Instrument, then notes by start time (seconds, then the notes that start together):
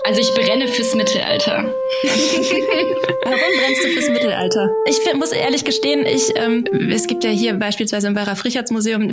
horn
0.00 C5
0.60 B4
0.79 C5
1.26 D5
1.62 C5
3.99 D5
4.37 A4
5.18 A#4
5.62 A4
6.62 G4
6.82 F4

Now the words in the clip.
Also ich brenne fürs Mittelalter. Warum brennst du fürs Mittelalter? Ich muss ehrlich gestehen, ich ähm, es gibt ja hier beispielsweise im Bayer Fricherts Museum